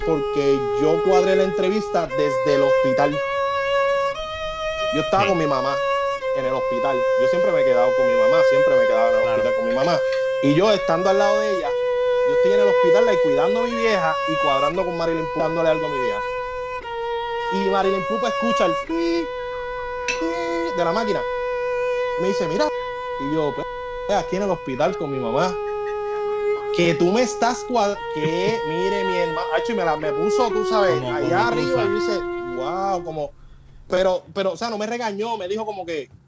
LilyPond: \new Staff \with { instrumentName = "violin" } { \time 4/4 \tempo 4 = 58 gis'2 c''4 cis''4 | dis''4 cis''4 c''2~ | c''2~ c''16 cis''4 b'8.~ | b'4~ b'16 cis''4 b'4.~ b'16~ |
b'16 ais'4 cis''4 b'4.~ b'16~ | b'1 | gis'2. ais'4~ | ais'4 gis'8 fis'8 f'2 | }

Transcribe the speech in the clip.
porque yo cuadré la entrevista desde el hospital. Yo estaba con mi mamá en el hospital. Yo siempre me he quedado con mi mamá, siempre me he quedado en el hospital con mi mamá. Y yo estando al lado de ella, yo estoy en el hospital y cuidando a mi vieja y cuadrando con Marilyn Pupo, dándole algo a mi vieja. Y Marilyn Pupo escucha el pi, pi de la máquina. Y me dice, mira. Y yo, pues, aquí en el hospital con mi mamá que tú me estás que mire mi hermano, y me, la, me puso, tú sabes, allá arriba y dice, wow, como, pero, pero, o sea, no me regañó, me dijo como que,